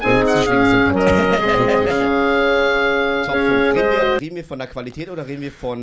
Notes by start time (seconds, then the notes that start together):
0.00 C4 D#4 G#4 G#5
0.26 F#5
0.45 C#4 F5
0.92 F#3 A#4 D#5
1.38 G#3 C4 G#4
1.86 C#3 C#4 F5
3.28 C#4 G#4 C#5
3.74 G#3 C5 D#5
3.99 F#4